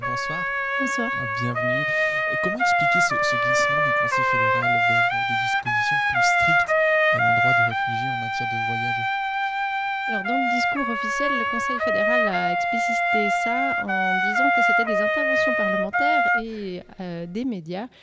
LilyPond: \new Staff \with { instrumentName = "trumpet" } { \time 4/4 \tempo 4 = 117 cis''2. dis''4~ | dis''4 f''4 d''2 | c''4 f''4 g''4 gis''4 | f''4 dis''4 f''4 g''4~ |
g''1 | f''4 cis''2 dis''4 | f''2. fis''4 | f''4 dis''2 f''4 | }